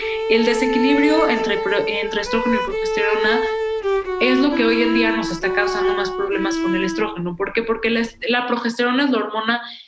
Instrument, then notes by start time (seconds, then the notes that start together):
violin
0.00 A4
2.25 B4
2.71 A4
3.82 G4
4.05 F#4
4.50 E4
5.41 F#4
6.30 E4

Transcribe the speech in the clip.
El desequilibrio entre, entre estrógeno y progesterona es lo que hoy en día nos está causando más problemas con el estrógeno. ¿Por qué? Porque la, progesterona es la hormona